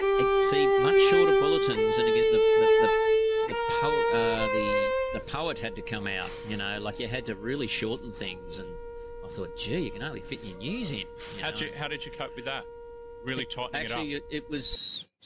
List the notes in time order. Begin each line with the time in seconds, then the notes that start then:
0.00 G4
1.75 A4
3.50 A#4
4.37 C5
5.23 A#4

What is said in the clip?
see much shorter bulletins, and again the the the the, po- uh, the the poet had to come out. You know, like you had to really shorten things. And I thought, gee, you can only fit your news in. You How'd know? you, how did you cope with that? Really tightening Actually, it up. it, it was